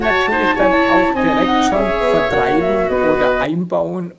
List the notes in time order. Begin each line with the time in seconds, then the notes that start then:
0.00 F#4 C#5 A5
0.31 D#4 C5
0.54 C#4 E4 C#5 G#5
0.71 A5
1.13 C4 D#4 D#5 G#5
1.45 F#5
1.70 C#4 G#4 C#5 E5
2.00 B3
2.29 A#3 F#4 F#5
2.60 E5
2.88 B3 B4 D#5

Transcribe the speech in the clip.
natürlich dann auch direkt schon vertreiben oder einbauen